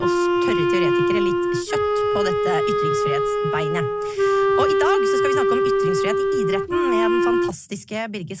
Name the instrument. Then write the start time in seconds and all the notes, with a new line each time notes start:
clarinet
0.00 F4
1.66 G#4
4.15 G4
6.68 F4